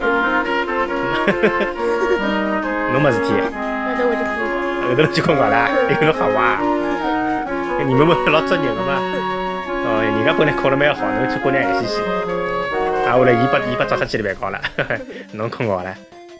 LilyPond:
<<
  \new Staff \with { instrumentName = "flute" } { \time 4/4 \tempo 4 = 137 ais'4. c''8 cis''4 c''4 | cis''4 dis''4 c''4 cis''4 | dis''2 cis''2 | f''4 g''4 gis''4 ais''8 gis''8 |
fis''4 gis''4 ais''4 gis''4 | ais''2 gis''2~ | gis''4 fis''4 f''4 dis''4 | cis''4 fis''4 f''4 dis''4 | }
  \new Staff \with { instrumentName = "oboe" } { \time 4/4 f'4 ais'8 a'8 ais'4 a'4 | ais'2 gis'4. g'8 | gis'1 | cis''2 dis''4 ais'4~ |
ais'4 cis''2.~ | cis''1~ | cis''4 gis'4. ais'8 c''4 | cis''4. c''8 cis''4. c''8 | }
  \new Staff \with { instrumentName = "clarinet" } { \time 4/4 cis'8 dis'8 f'2.~ | f'4 dis'2 cis'4 | c'2 f'2 | gis'4 ais'4 gis'8 fis'8 f'4 |
dis'4 f'4 fis'4. f'8 | fis'2 f'2~ | f'4 dis'4 f'8 fis'8 gis'4~ | gis'4 fis'4 gis'4.~ gis'16 fis'16 | }
  \new Staff \with { instrumentName = "bassoon" } { \time 4/4 ais8 c'8 cis'8 c'8 cis'8 dis'8 f'4 | ais4 g4 gis4 ais4 | gis2 cis2 | cis'4 c'8 ais8 c'4 d'4 |
dis'4 cis'8 b8 ais8 b8 cis'4 | fis2 cis'2~ | cis'4 c'4 cis'4 gis8 fis8 | f4 dis4 cis4 gis4 | }
>>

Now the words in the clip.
嗯，侬没事体，后头我就困觉。后头侬去困觉啦，还有侬吓我啊？倪某某老作孽个嘛。哦，人家本来考了蛮好，侬去花两眼兮兮，啊，后来伊把伊把抓出去立板高了，侬困觉了。